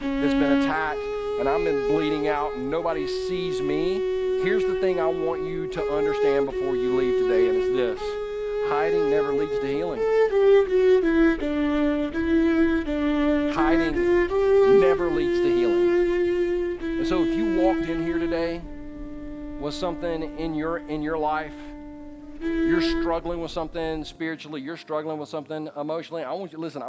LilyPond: \new Staff \with { instrumentName = "viola" } { \time 4/4 \tempo 4 = 83 cis'4 gis'2. | fis'1 | gis'4 fis'2 gis'4~ | gis'4.~ gis'16 a'8 g'8 fis'8 e'8 d'16~ |
d'8. e'4 d'4 e'8 f'8 g'16~ | g'8. f'2~ f'8 e'8.~ | e'4.~ e'16 d'2~ d'16~ | d'2. e'4 | }